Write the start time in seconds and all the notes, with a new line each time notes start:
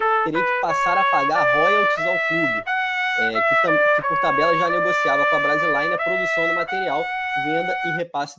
0.00 A4
0.34 B4
0.68 C#5
1.34 D5
1.96 E5
2.66 F#5
3.33 E5
3.67 D5
4.02 C#5
4.68 D5
5.98 E5
6.67 F#5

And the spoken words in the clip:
teria que passar a pagar royalties ao clube, é, que, que, por tabela já negociava com a Brasiline a produção do material, venda e repasse